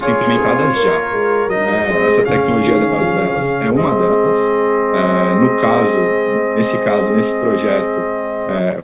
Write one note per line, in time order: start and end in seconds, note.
0.00 0.39 C#4
0.00 1.49 F4
0.00 0.73 G#4
0.00 1.49 C#5
0.39 0.76 C4
0.74 1.11 A#3
0.74 1.86 A#4
1.11 1.47 G#3
1.47 1.85 F#3
1.47 1.87 D#4
1.47 2.24 D#5
1.88 2.25 G#3
1.88 2.24 C4
1.88 8.60 G#4
2.24 2.62 C#3
2.24 3.73 C#4
2.24 3.75 F5
2.62 3.00 D#3
3.00 3.36 F3
3.36 3.73 C#3
3.73 8.60 G#3
3.73 8.60 C4
3.73 8.60 D#5